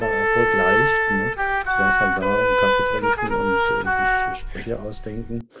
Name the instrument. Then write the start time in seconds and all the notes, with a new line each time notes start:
oboe
0.00 A4
1.36 G4
1.65 F#4
2.21 B4
3.02 A#4
3.17 G#4
3.29 A#4
3.84 F#4